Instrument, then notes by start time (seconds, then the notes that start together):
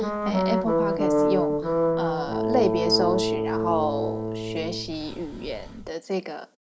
bassoon
0.00 G#3
0.32 F#3
0.64 E3
0.96 D3
1.61 E3
2.26 A2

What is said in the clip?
Apple Podcast 用 呃类别搜寻，然后学习语言的这个